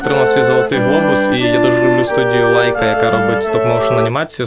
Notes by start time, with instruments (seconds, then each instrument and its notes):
0.00 bassoon A3, viola A4, horn C5, clarinet F#5
0.70 bassoon G3, viola D4, horn B4, clarinet G5
1.37 bassoon D4, viola F4, horn D5, clarinet A5
2.06 bassoon A#3, viola G4, clarinet G5
2.73 bassoon A3, viola A4, clarinet F5
3.08 bassoon G3
3.42 bassoon A3, horn C#5, clarinet E5
3.78 viola G4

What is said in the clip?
отримав свій золотий глобус, і я дуже люблю студію Лайка, яка робить стоп-моушен анімацію.